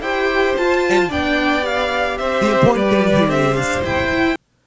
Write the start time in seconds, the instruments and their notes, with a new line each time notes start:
0.00 cello E4, viola G4, violin C5 G5
0.56 viola F4, cello F4, violin A5
1.08 cello B3, viola D4, violin D5 G5
1.61 viola G4, violin F5
2.17 cello C4, violin C5 E5
2.73 cello G3, violin B4 D5
3.27 cello C4, violin C5 E5
3.54 cello D4, violin F5
3.83 cello E4, violin G5
4.12 viola E4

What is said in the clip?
And the important thing here is